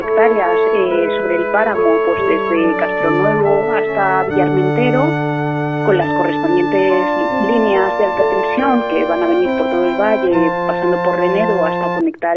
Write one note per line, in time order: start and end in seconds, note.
0.00 0.87 A3
0.00 2.58 E4
0.00 0.87 A4
0.00 0.86 C#5
0.87 1.73 G#3
0.87 1.73 B4
0.87 1.74 B4
1.73 2.16 A3
1.73 6.87 A4
1.73 2.56 C#5
2.16 2.59 G3
2.56 3.00 F#3
2.56 3.85 D4
2.56 3.42 D5
3.00 3.42 D3
3.42 4.28 A3
3.42 4.29 E5
3.85 4.27 C#4
4.27 6.00 D3
4.27 6.84 D4
4.27 6.00 F#5
6.00 7.29 D4
6.00 8.57 A5
6.87 9.43 F4
6.87 9.44 D5
7.30 7.71 C4
7.71 8.14 A#3
8.17 8.59 A3
8.57 9.44 A#3
8.57 10.29 G5
9.43 10.30 C4
9.43 10.28 E4
9.43 12.01 C5
10.31 12.01 F3
10.31 12.01 F4
10.31 12.01 A5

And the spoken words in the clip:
hectáreas eh, sobre el páramo, pues desde Castronuevo hasta Villarmentero, con las correspondientes líneas de alta tensión que van a venir por todo el valle, pasando por Renedo hasta conectar